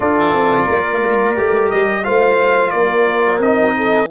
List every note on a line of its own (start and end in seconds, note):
0.00 0.33 D4
0.00 1.36 F4
0.00 0.66 A4
0.00 1.70 D5
0.33 0.67 C4
0.66 1.37 A#3
0.66 2.02 A#4
1.36 1.71 A3
1.36 2.03 G4
1.70 2.06 G3
1.70 2.04 D#5
2.03 2.72 A3
2.03 3.39 F4
2.03 2.72 C5
2.03 2.70 F5
2.70 3.39 A#3
2.70 3.76 A#4
2.70 3.38 D5
3.39 4.06 C4
3.39 4.06 D#4
3.39 4.06 D#5
3.76 4.06 A4